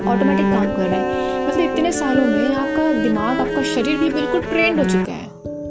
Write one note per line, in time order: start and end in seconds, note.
0.00 0.63 G3
0.65 1.91 C4
1.93 2.53 D4
2.53 3.15 D#4
3.15 3.47 E4
3.48 3.79 D#4
3.79 4.10 C#4
4.11 4.42 B3
4.45 4.75 A3
4.75 5.05 F#3